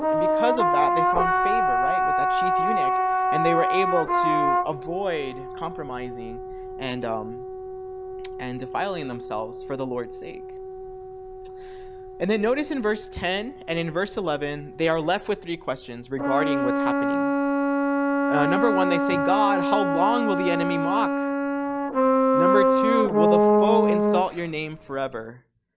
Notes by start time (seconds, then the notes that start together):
0.00 D#4
0.58 F4
1.17 F#4
4.06 F4
4.64 F#4
16.19 C#4
21.93 C4
23.09 G#3